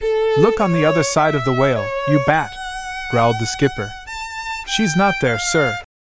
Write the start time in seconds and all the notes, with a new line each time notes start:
0.01 A4
0.58 C#5
1.17 E5
1.75 C#5
2.33 F#5
4.06 A5
4.66 G5
5.24 F5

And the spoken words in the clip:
Look on the other side of the whale, you bat, growled the skipper. She's not there, sir,